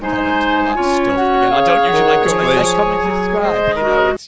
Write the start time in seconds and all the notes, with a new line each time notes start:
0.00 G#3 D#4 C5 G#5
0.74 C#4 F4 C#5
1.15 F#4 F#5
1.50 C#3 G#4 F5
1.86 D#3 F#5
2.25 F3 G#5
3.02 F#3
3.39 G#3 C5 D#5
3.75 A#4
3.81 F#4